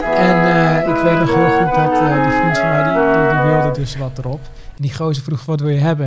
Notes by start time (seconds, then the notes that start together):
0.00 E3 B3 G#4 E5
0.83 G#3 E4 B4
1.26 A#3 C#5 F#5
1.66 B3 B4
1.72 D#4
1.91 A4
2.09 C4 G#4 G#5
2.50 C#4 E5
2.93 A#3 F#4
3.31 B3 D#5